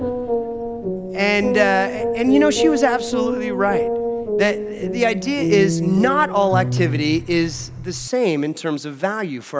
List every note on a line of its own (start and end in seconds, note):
0.00 0.26 B3
0.26 0.82 A#3
0.82 1.39 F#3
1.42 1.98 B3
1.98 2.26 A#3
2.26 2.54 G#3
2.55 3.11 A#3
3.11 3.67 B3
3.69 4.25 A#3
4.25 4.80 G#3
4.80 5.37 F#3
5.37 5.94 E3
5.95 6.51 F#3
6.51 7.08 B2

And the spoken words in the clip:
and, uh, and you know, she was absolutely right. That the idea is not all activity is the same in terms of value for